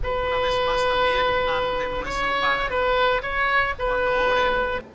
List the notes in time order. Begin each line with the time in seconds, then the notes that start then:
0.03 B4
2.05 C#5
2.70 B4
3.22 C#5
3.78 B4